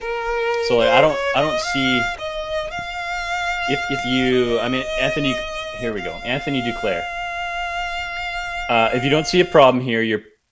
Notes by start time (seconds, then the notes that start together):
0.00 A#4
0.79 C5
1.09 C#5
1.36 D#5
1.62 F5
2.18 D#5
2.70 F5
4.31 D#5
5.97 F5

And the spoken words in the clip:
So like, I don't I don't see if if you I mean Anthony here we go Anthony Duclair. Uh, if you don't see a problem here, you're